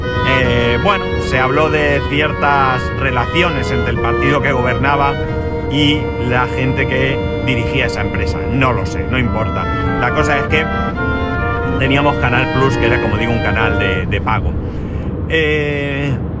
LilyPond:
<<
  \new Staff \with { instrumentName = "oboe" } { \time 4/4 \tempo 4 = 137 dis''4 cis''2 dis''4~ | dis''4 cis''2 dis''4 | f''4 d''4 dis''4 fis''4 | f''1~ |
f''1~ | f''4 e''2 d''4 | e''4 f''4 d''8 dis''8 f''4 | g''4 gis''4 g''4 f''4 | }
  \new Staff \with { instrumentName = "oboe" } { \time 4/4 b'4 ais'4 cis''4. b'16 ais'16 | b'4 ais'2 b'4~ | b'4 ais'2.~ | ais'1~ |
ais'1~ | ais'2 a'8 g'8 f'4 | g'4 f'2 ais'4~ | ais'1 | }
  \new Staff \with { instrumentName = "viola" } { \time 4/4 fis'1~ | fis'1 | gis'4 f'4 ais4 dis'4~ | dis'4 d'2.~ |
d'1~ | d'2 cis'4 a4 | ais4 c'4 ais8 c'8 d'4 | dis'4 f'4 dis'4 d'4 | }
  \new Staff \with { instrumentName = "bassoon" } { \time 4/4 b4 fis4 ais4 b4 | b,4 fis2 b4 | gis4 ais8 gis8 fis8 f8 dis4 | ais1~ |
ais1~ | ais4 g4 a4 d4 | g4 a4 ais4 ais,4 | dis'4 d'4 dis'4 ais4 | }
>>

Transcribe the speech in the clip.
Eh, bueno, se habló de ciertas relaciones entre el partido que gobernaba y la gente que dirigía esa empresa. No lo sé, no importa. La cosa es que teníamos Canal Plus, que era como digo un canal de, de pago. Eh,